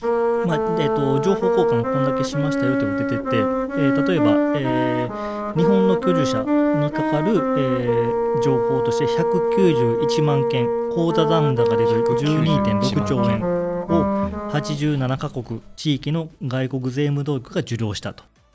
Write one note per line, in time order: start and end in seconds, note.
0.01 0.48 A#3
0.48 1.40 A3
1.40 1.83 A#3
1.83 2.29 C4
2.31 3.23 C#4
3.23 3.68 C4
3.68 4.14 C#4
4.15 4.61 D4
4.62 5.07 D#4
5.07 5.54 G#3
5.55 6.00 A#3
6.00 6.44 C4
6.44 6.91 D4
6.91 7.34 D#4
7.34 7.80 C4
7.86 11.07 A#3
11.07 11.53 A3
11.55 12.22 A#3
12.22 12.45 G#3
12.45 12.91 G3
12.94 13.15 G#3
13.15 13.38 G3
13.39 13.85 F3
13.86 14.30 G3
14.30 14.76 G#3